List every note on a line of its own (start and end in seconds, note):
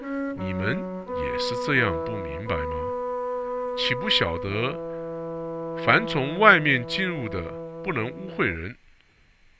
0.00 0.34 C#4
0.37 1.05 F#3
1.05 1.73 B3
1.73 2.41 E3
2.44 4.46 B3
4.46 8.55 E3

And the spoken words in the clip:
：“你们也是这样不明白吗？岂不晓得，凡从外面进入的，不能污秽人，